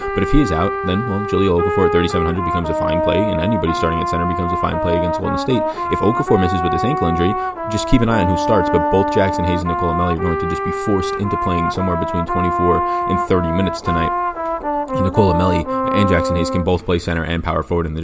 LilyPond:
\new Staff \with { instrumentName = "trombone" } { \time 4/4 \tempo 4 = 115 g'2. gis'4 | g'8 f'8 dis'2 f'4~ | f'4 dis'4 cis'8 dis'8 f'4 | fis'2~ fis'8 e'4 d'8~ |
d'2~ d'8 f'4 g'8~ | g'4. f'4 e'4 f'8~ | f'4. e'4 f'4 e'8 | d'8 c'8 d'4 c'2 | }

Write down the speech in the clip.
But if he is out, then well, Jahlil Okafor at 3,700 becomes a fine play, and anybody starting at center becomes a fine play against Golden State. If Okafor misses with this ankle injury, just keep an eye on who starts. But both Jaxson Hayes and Nicolo Melli are going to just be forced into playing somewhere between 24 and 30 minutes tonight and Nicolo Melli and Jaxson Hayes can both play center and power forward, and they're